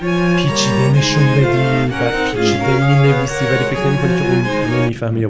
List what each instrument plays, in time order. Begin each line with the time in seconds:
0.00 cello F3, viola F4, violin C#5 G#5
0.47 cello G3, viola A#3, violin A#5
0.92 cello G#3, viola D#4, violin C5 G#5
1.40 cello A3, viola F4, violin F5
1.66 viola D#4
1.88 cello A#3, viola C#4, violin A#4 F#5
2.11 cello C4, viola D#4
2.32 cello C#4, viola F4, violin G#4 F5
2.59 viola F#4, violin A#4
2.81 viola G#4, violin C#5
3.04 cello B3
3.27 cello A#3, viola A#4, violin F#5
3.50 cello G#3
3.72 cello F#3, viola G#4, violin G#5
3.98 cello F3, viola F#4
4.21 cello F#3, viola F4
4.44 cello G#3, viola D#4, violin C5
4.65 cello A#3, violin C#5